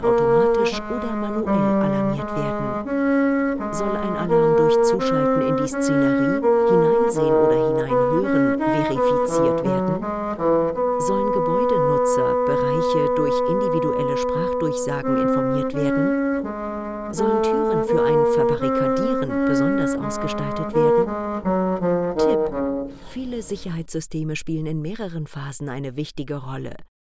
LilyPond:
\new Staff \with { instrumentName = "bassoon" } { \time 4/4 \tempo 4 = 84 ais4 gis4 g4 gis4 | cis'4 gis4 ais4 c'4 | cis'4 ais4 dis4 b8 cis'8 | dis'8 b8 e8 fis8 gis8 e8 b4~ |
b1~ | b4 c'4 cis'4 gis4 | a4 ais4 c'4 cis'4 | gis4 ais8 gis8 fis8 f8 dis8 cis8 | }